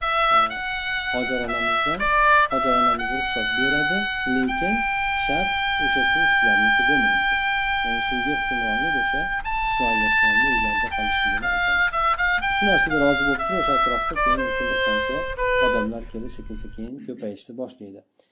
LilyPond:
\new Staff \with { instrumentName = "oboe" } { \time 4/4 \tempo 4 = 121 e''4 fis''2 e''4 | d''4 e''4 fis''2~ | fis''4 g''2.~ | g''1~ |
g''2. a''4~ | a''2 g''4 f''4 | e''8 f''8 g''4 f''4 e''4~ | e''8 d''8 c''2 b'4 | }